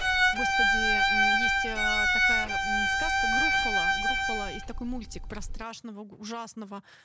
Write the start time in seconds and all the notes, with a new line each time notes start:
0.00 F#5
0.35 G5
1.75 F#5
2.48 G5